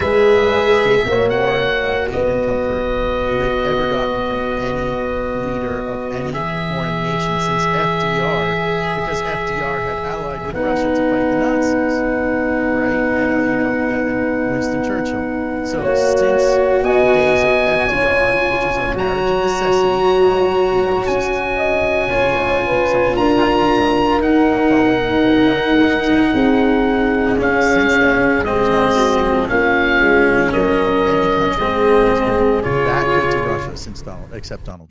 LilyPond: <<
  \new Staff \with { instrumentName = "oboe" } { \time 4/4 \tempo 4 = 57 e''4~ e''16 fis''8. dis''2~ | dis''2 e''2~ | e''2 fis''2~ | fis''1 |
gis''2 ais''2 | gis''2 ais''4 fis''4~ | fis''2 f''4 dis''4 | f''4 dis''2 cis''4 | }
  \new Staff \with { instrumentName = "horn" } { \time 4/4 b'4 cis''4 b'2~ | b'1~ | b'1~ | b'2. cis''4 |
dis''4 cis''2.~ | cis''8 dis''8 cis''8 b'8 ais'2~ | ais'4 gis'2~ gis'8 fis'8 | f'4 ais'4 gis'2 | }
  \new Staff \with { instrumentName = "cello" } { \time 4/4 gis'4 fis'2.~ | fis'2 gis'2~ | gis'2 dis'2~ | dis'2. fis'4~ |
fis'4 f'4 fis'2~ | fis'4 f'2 dis'4~ | dis'2 cis'4 c'4 | cis'2 c'4 f'4 | }
  \new Staff \with { instrumentName = "tuba" } { \time 4/4 gis4 ais4 b2~ | b2 e2~ | e2 b2~ | b2. ais4 |
b4 cis'4 fis2 | cis'2 d'4 dis'4~ | dis'4 c'4 cis'4 gis4 | ais8 gis8 fis4 gis4 cis4 | }
>>